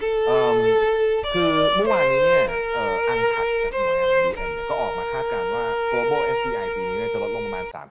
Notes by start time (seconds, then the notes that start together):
0.00 A4
1.23 D5
1.85 C5
2.47 A#4
3.71 C5
4.36 A#4